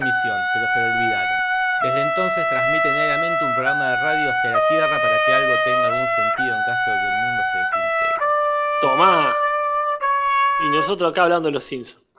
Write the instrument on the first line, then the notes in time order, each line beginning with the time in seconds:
trumpet
0.00 F#5
1.81 E5
3.64 F#5
4.54 D#5
5.89 E5
6.37 F#5
7.72 E5
8.19 D5
10.00 C#5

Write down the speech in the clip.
misión, pero se lo olvidaron. Desde entonces transmiten diariamente un programa de radio hacia la Tierra para que algo tenga algún sentido en caso de que el mundo se desintegre. tomá. Y nosotros acá hablando de los Simpsons.